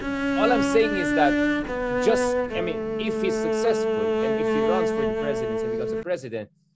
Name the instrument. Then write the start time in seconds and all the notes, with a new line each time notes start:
cello
0.00 C#4
0.80 D4
1.67 B3
2.49 A3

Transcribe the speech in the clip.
all I'm saying is that just I mean if he's successful and if he runs for the presidency and becomes a president